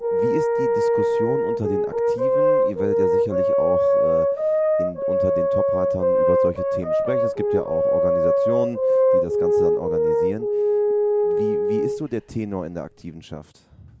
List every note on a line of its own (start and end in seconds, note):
0.00 1.62 A#4
1.62 1.89 G#4
1.92 2.17 A#4
2.17 2.72 C5
2.75 3.29 A#4
3.29 4.36 C#5
4.36 4.91 D#5
4.94 5.99 C#5
5.99 6.53 C5
6.55 6.82 C#5
6.82 7.06 D#5
7.06 7.34 C#5
7.36 7.63 G#4
7.64 8.73 C#5
8.73 9.26 C5
9.26 9.81 G#4
9.82 10.36 A#4
10.38 12.01 G#4